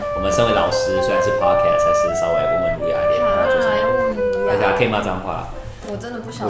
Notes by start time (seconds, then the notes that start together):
0.00 D5
0.71 C5
1.39 D5
2.07 E5
2.79 D5
3.44 C5
4.15 B4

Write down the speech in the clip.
我们身为老师，虽然是 podcast，还是稍微温文儒雅一点，要来做什啊，么？大家可以骂脏话啦。我真的不晓得。